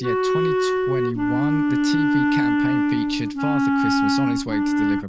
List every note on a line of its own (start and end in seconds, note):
0.00 1.11 F#4
1.15 3.33 D4
3.33 4.44 C#4
4.45 5.01 D4